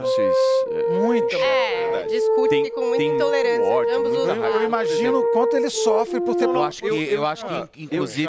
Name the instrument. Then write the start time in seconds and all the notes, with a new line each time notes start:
horn
0.00 C5
0.66 A#4
1.35 C5
1.68 A#4
2.02 A4
2.69 A#4
4.39 A4
4.71 A#4
5.73 A4
6.06 F4